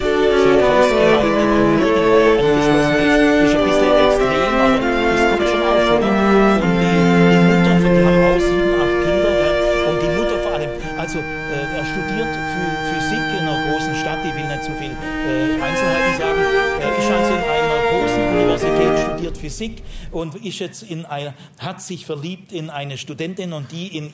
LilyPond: <<
  \new Staff \with { instrumentName = "violin" } { \time 4/4 \tempo 4 = 100 d''2. cis''4 | fis''2 d''4 e''4 | f''4 d''4 e''4 f''4~ | f''4 c''4 d''2~ |
d''2 g''2~ | g''1~ | g''2 gis''4 g''4 | f''2. dis''4 | }
  \new Staff \with { instrumentName = "violin" } { \time 4/4 a'4 b'2 a'4~ | a'2 g'2 | f'2 g'4 a'4~ | a'2 ais'2~ |
ais'1~ | ais'1~ | ais'2 c''4 g'4 | c''4 ais'4. gis'8 g'4 | }
  \new Staff \with { instrumentName = "viola" } { \time 4/4 fis'2 e'2 | d'2. c'4~ | c'4 ais2 c'4~ | c'4 f'2.~ |
f'2 dis'2~ | dis'1~ | dis'1~ | dis'2 d'4 ais4 | }
  \new Staff \with { instrumentName = "cello" } { \time 4/4 d'8 cis'8 b8 a8 gis4 a4 | d4 d'4 b4 c'4 | a4 ais4 g4 f4~ | f2 ais2~ |
ais2 dis2~ | dis1~ | dis4 dis'4 c'4 ais4 | gis4 ais4 ais,4 dis4 | }
>>